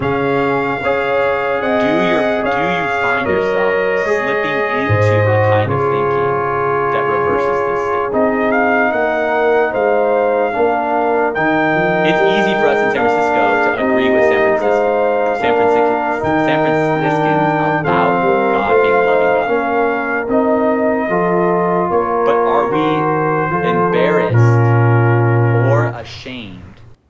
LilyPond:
<<
  \new Staff \with { instrumentName = "trumpet" } { \time 4/4 \tempo 4 = 74 f''2 fis''4 f''4 | dis''2. cis''4~ | cis''2 dis''8 f''8 fis''4 | f''2 g''2 |
f''4 dis''4 f''2 | g''2 f''2~ | f''4 dis''2 cis''4 | c''2 ais'2 | }
  \new Staff \with { instrumentName = "horn" } { \time 4/4 gis'4 cis''4 dis''4 cis''4~ | cis''2 c''4 gis'4~ | gis'2. ais'4 | c''4 ais'2.~ |
ais'8 gis'8 g'4 c''4 ais'4~ | ais'2 a'8 ais'8 c''4 | ais'2 a'4 ais'4~ | ais'4 a'4 f'2 | }
  \new Staff \with { instrumentName = "trombone" } { \time 4/4 cis'4 gis'2. | ais'4 gis'4. fis'8 f'4~ | f'2 dis'2~ | dis'4 d'4 dis'2 |
d'4 dis'2 d'4 | dis'4 d'4 c'4 f'8 dis'8 | cis'4 dis'4 f'2 | fis'4 f'8 dis'8 cis'2 | }
  \new Staff \with { instrumentName = "tuba" } { \time 4/4 cis4 cis'4 c'4 cis'4 | fis4 gis4 gis,4 cis4~ | cis4 cis'4 c'4 ais4 | gis4 ais4 dis8 f8 g8 gis8 |
ais4 c'8 ais8 gis4 ais4 | dis2 f8 g8 a4 | ais4 c'4 f4 ais4 | dis4 f4 ais,2 | }
>>